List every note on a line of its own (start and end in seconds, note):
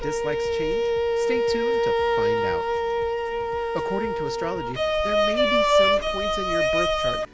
0.00 4.74 A#4
4.75 5.36 D#5
5.36 5.99 D5
6.01 7.25 D#5